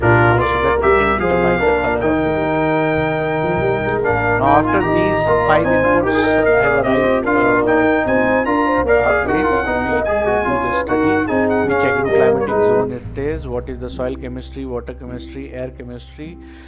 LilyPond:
<<
  \new Staff \with { instrumentName = "trumpet" } { \time 4/4 \tempo 4 = 149 ais'4 d''4 e''4 f''4~ | f''4 g''2.~ | g''2 f''4 g''8 gis''8 | ais''2 gis''4 g''4 |
f''4 dis''4 f''4 g''4 | gis''4 ais''4 f''4 fis''4~ | fis''4 gis''2 fis''4 | gis''8 fis''8 f''4 dis''8. cis''16 b'4 | }
  \new Staff \with { instrumentName = "horn" } { \time 4/4 f'4 ais'2 c''4 | ais'1~ | ais'1 | dis''4. d''8 c''4 ais'8 dis''8~ |
dis''8 d''8 c''4 ais'2 | c''4 ais'8 c''8 d''4 ais'4 | dis''2 cis''8 b'8 ais'4 | gis'2 ais'4 gis'4 | }
  \new Staff \with { instrumentName = "trombone" } { \time 4/4 d'4 f'4 g'4 gis'4 | d'4 dis'2.~ | dis'2 d'4 dis'8 f'8 | g'4 f'4 dis'8 f'8 g'16 gis'16 ais'8~ |
ais'8 gis'8 g'4 f'4 dis'4~ | dis'4 f'4 ais'8 gis'8 fis'8 f'8 | dis'4 gis'8 fis'8 f'4 fis'4 | dis'4 cis'4 ais4 dis'4 | }
  \new Staff \with { instrumentName = "tuba" } { \time 4/4 ais,4 ais4 g4 f4 | ais4 dis2.~ | dis8 f8 g8 gis8 ais4 dis'4 | dis4 ais4 c'8 d'8 dis'4 |
ais4 c'4 d'4 dis'4 | c'4 d'4 ais4 dis'8 cis'8 | b8 ais8 gis4 cis'4 dis'4 | c'4 cis'4 g4 gis4 | }
>>